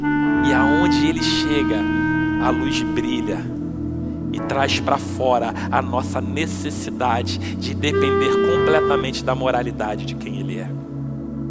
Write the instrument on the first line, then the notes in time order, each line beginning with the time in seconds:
clarinet
0.00 D4
1.14 D#4
3.40 D4
7.90 G4